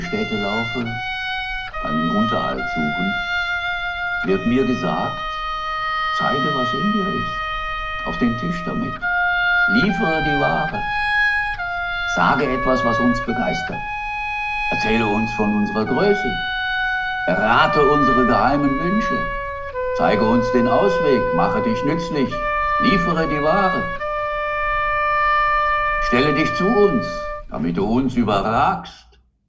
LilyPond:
\new Staff \with { instrumentName = "oboe" } { \time 4/4 \tempo 4 = 70 f''4 fis''4 dis''4 f''4~ | f''4 dis''2.~ | dis''2~ dis''8 f''4 g''8~ | g''8 gis''4 f''4 cis''4 fis''8 |
gis''2~ gis''8 fis''4.~ | fis''8 d''4 cis''4. b'4~ | b'2 d''4 cis''4 | d''1 | }